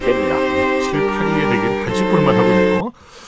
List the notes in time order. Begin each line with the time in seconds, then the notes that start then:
0.00 C4 D#4 G4 C5
0.92 G3 D4 A#4
1.86 F#3 D#4 A4 C5